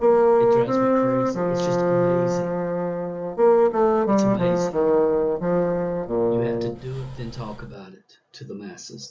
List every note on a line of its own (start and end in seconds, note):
0.00 0.66 A#3
0.66 1.33 C4
1.34 3.36 F3
3.36 3.70 A#3
3.72 4.05 A3
4.05 4.37 G3
4.37 4.71 F3
4.72 5.39 D#3
5.40 6.06 F3
6.06 6.74 A#2